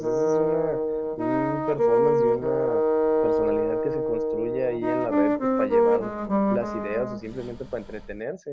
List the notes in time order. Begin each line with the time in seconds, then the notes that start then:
0.00 D#3
1.17 D#4
1.77 A#3
2.41 D#3
4.80 D#4
5.09 D4
5.38 C4
5.69 A#3
5.99 G#3
6.28 G3
6.59 G#3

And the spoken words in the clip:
esa es una, un performance y una personalidad que se construye ahí en la red pues para llevar las ideas o simplemente para entretenerse,